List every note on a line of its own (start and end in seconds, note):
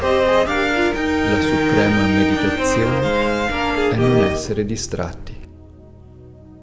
0.00 0.46 C4
0.00 0.23 G4
0.00 0.47 C5
0.00 0.47 D#5
0.26 0.46 G#4
0.46 0.92 D4
0.46 0.69 G4
0.46 2.57 A#4
0.46 0.93 F5
0.75 0.95 F4
0.94 3.50 D#4
0.94 1.41 D#4
0.94 3.02 G5
1.41 1.88 D#3
1.89 2.35 D#4
2.35 2.58 D4
2.57 2.81 C4
2.57 3.50 C5
2.83 3.02 A#3
3.02 3.48 G#3
3.02 3.95 F5
3.50 3.96 A#3
3.50 3.97 D4
3.50 3.74 A#4
3.75 3.96 G#4
3.96 4.44 D#3
3.96 4.44 A#3
3.96 4.43 G4
3.96 4.45 D#5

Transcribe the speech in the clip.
La suprema meditazione è non essere distratti.